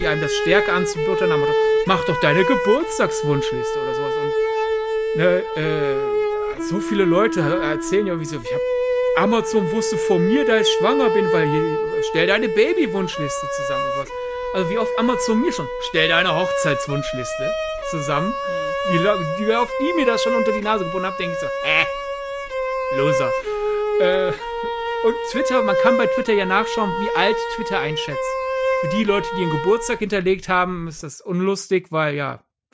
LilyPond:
\new Staff \with { instrumentName = "violin" } { \time 4/4 \tempo 4 = 64 gis'4 a'4 b'4 a'4~ | a'2 gis'4 e'4~ | e'4 b'4 a'2~ | a'2 cis''4 b'4~ |
b'4 cis''4 dis''4 cis''4~ | cis''4 c''4 cis''2 | c''4 gis'4 ais'4 c''4 | ais'2 c''4 ais'4 | }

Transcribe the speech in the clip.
die einem das stärker dem Motto, mach doch deine Geburtstagswunschliste oder sowas und ne, äh, so viele Leute erzählen ja, wie so, ich hab Amazon wusste von mir, da ich schwanger bin, weil hier, stell deine Babywunschliste zusammen und sowas. Also wie oft Amazon mir schon, stell deine Hochzeitswunschliste zusammen. Hm. Wie, wie oft die mir das schon unter die Nase gebunden haben, denke ich so, hä? Loser. Äh, und Twitter, man kann bei Twitter ja nachschauen, wie alt Twitter einschätzt. Für die Leute, die ihren Geburtstag hinterlegt haben, ist das unlustig, weil ja,